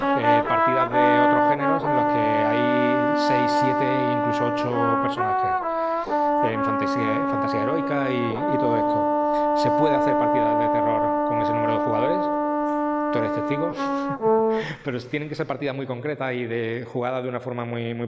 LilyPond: \new Staff \with { instrumentName = "trombone" } { \time 4/4 \tempo 4 = 131 cis'8 d'8 e'4 d'4. cis'8 | d'1~ | d'2~ d'16 cis'4 fis'8.~ | fis'16 e'4 d'4 cis'4.~ cis'16~ |
cis'2~ cis'16 d'4.~ d'16~ | d'1~ | d'1~ | d'2 cis'4 a4 | }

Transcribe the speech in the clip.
eh, partidas de otros géneros en los que hay 6, 7 e incluso 8 personajes en fantasía, fantasía heroica y, todo esto. ¿Se puede hacer partidas de terror con ese número de jugadores? tú eres testigo, pero tienen que ser partidas muy concretas y de jugadas de una forma muy, muy